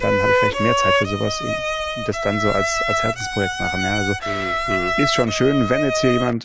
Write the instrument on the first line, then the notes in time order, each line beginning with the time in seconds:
violin
0.00 B4
0.53 C#5
1.04 D#5
2.12 E5
3.15 F#5
4.21 E5
5.26 D#5